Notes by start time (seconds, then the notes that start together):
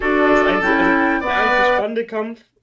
0.00 D4 F#4 A4 D5
0.61 C#4 E4 G5
1.20 B3 B4 D5 F#5